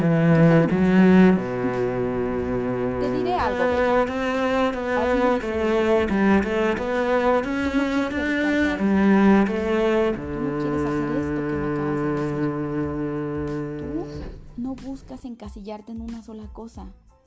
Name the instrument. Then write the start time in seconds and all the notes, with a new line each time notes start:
cello
0.00 E3
0.70 F#3
1.36 B2
3.40 B3
4.07 C4
4.73 B3
5.41 A3
6.09 G3
6.43 A3
6.77 B3
7.43 C#4
8.11 D4
8.79 G3
9.47 A3
10.16 D3